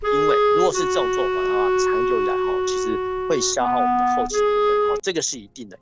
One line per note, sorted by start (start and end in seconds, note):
0.02 0.71 G#4
0.71 3.57 F#4
3.58 4.30 B3
4.30 5.00 G#4